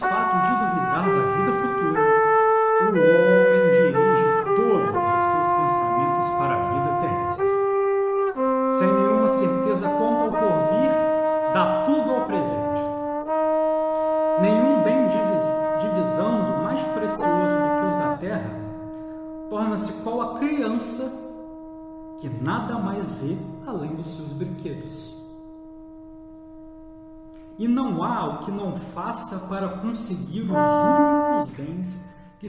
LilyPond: \new Staff \with { instrumentName = "trombone" } { \time 4/4 \tempo 4 = 61 fis'4 g'4 a'4 b'4 | a'8 g'8 f'2~ f'8 g'8~ | g'8 c'4. d'8 dis'4.~ | dis'8 d'4 dis'2~ dis'8~ |
dis'4. d'4 dis'4.~ | dis'1~ | dis'1~ | dis'2. d'4 | }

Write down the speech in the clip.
fato de duvidar da vida futura, o homem dirige todos os seus pensamentos para a vida terrestre. Sem nenhuma certeza quanto ao porvir, dá tudo ao presente. Nenhum bem divisando mais precioso do que os da terra, torna-se qual a criança que nada mais vê além dos seus brinquedos. E não há o que não faça para conseguir os únicos bens que